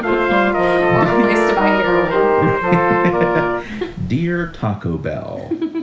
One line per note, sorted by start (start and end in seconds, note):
0.00 0.28 A3
0.00 1.55 F4
0.00 0.53 C5
0.00 0.53 F5
0.29 0.55 G3
0.53 1.08 F3
0.53 0.79 A#4
0.53 1.04 D#5
0.80 1.06 A4
1.04 1.29 A#3
1.04 2.61 A#4
1.04 1.56 D5
1.29 1.55 A3
1.55 1.83 G3
1.55 1.81 D#4
1.55 1.83 D#5
1.82 2.10 F3
1.82 2.08 F4
1.82 2.09 D5
2.09 2.60 D#3
2.09 2.61 G4
2.09 3.12 C5
2.60 3.10 F3
2.60 3.65 F4
2.60 3.12 A4
3.10 3.62 A#2
3.10 3.64 A#4
3.10 3.63 D5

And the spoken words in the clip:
Or a place to buy heroin. Dear Taco Bell,